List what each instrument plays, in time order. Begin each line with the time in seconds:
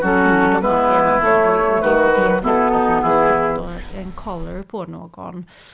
0.00 bassoon F#3, clarinet C#4, oboe F#4, flute A4
0.60 bassoon G#3, clarinet B3, oboe E4, flute B4
1.20 clarinet A3, bassoon A3, flute C#5
1.81 bassoon D#3, oboe F#4, flute B4
2.14 clarinet F#3
2.40 bassoon B2, clarinet B3, oboe E4, flute A4
2.70 oboe D#4
3.01 bassoon E3, oboe E4, flute G#4